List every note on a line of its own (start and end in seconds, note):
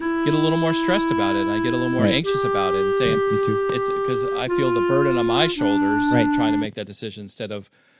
0.00 2.22 E4
2.23 4.45 G4
4.46 5.55 F4
5.55 6.66 D4